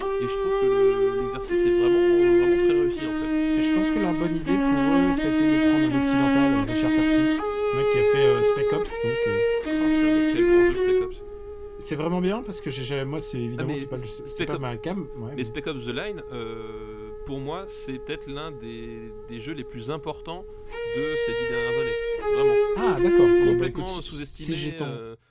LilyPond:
\new Staff \with { instrumentName = "viola" } { \time 4/4 \tempo 4 = 81 g'2 f'2 | dis'2 cis'4 dis'4 | cis'4 dis'4 gis'2 | ais'4 dis'4 f'8 fis'8 gis'4~ |
gis'1~ | gis'1~ | gis'1 | ais'2 gis'8. fis'16 f'4 | }